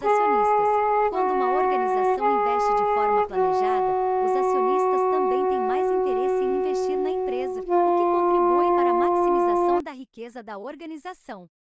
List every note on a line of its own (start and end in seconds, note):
0.02 1.11 G#4
1.11 2.17 F#4
2.17 3.26 G#4
3.29 7.64 F#4
7.64 9.80 F4